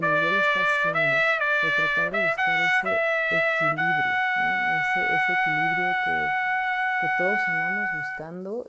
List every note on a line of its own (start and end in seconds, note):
0.01 0.94 D5
0.94 1.39 E5
1.39 2.10 D5
2.12 2.36 E5
2.37 2.84 F#5
2.84 3.76 E5
3.76 8.25 F#5